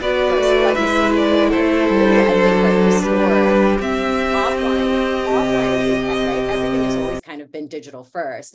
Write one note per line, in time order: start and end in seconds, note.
0.00 0.37 B3
0.00 0.77 F#4
0.00 1.49 B4
0.00 0.74 D5
0.37 0.75 A3
0.74 1.53 G#3
0.74 2.27 E4
0.74 1.12 E5
1.16 1.50 D5
1.49 1.89 A3
1.49 3.01 A4
1.49 3.01 C5
1.89 2.27 G3
2.27 3.03 F#3
2.27 3.79 D4
3.01 3.79 G3
3.01 7.19 G4
3.01 3.77 B4
3.79 5.31 C4
3.79 7.19 C4
3.79 4.57 E5
4.58 7.19 D#5
5.32 7.19 C3